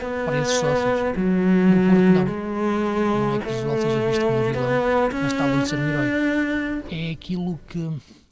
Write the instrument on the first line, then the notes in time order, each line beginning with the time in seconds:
cello
0.00 B3
1.15 F#3
2.26 G#3
3.44 A3
4.54 B3
5.11 C#4
5.67 D4